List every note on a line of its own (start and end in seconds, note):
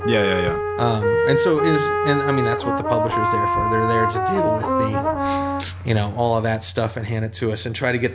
0.00 1.01 G#4
1.01 1.52 A#4
1.57 2.60 G#4
2.61 2.83 C#4
2.83 3.09 D#4
3.11 4.14 F4
4.14 4.35 F#4
4.35 4.61 D#4
4.65 4.90 C4
4.90 5.03 C#4
5.03 5.13 D#4
5.13 5.65 C#4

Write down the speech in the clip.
Yeah, yeah, yeah. Um, and so is and I mean that's what the publisher's there for. They're there to deal with the, you know, all of that stuff and hand it to us and try to get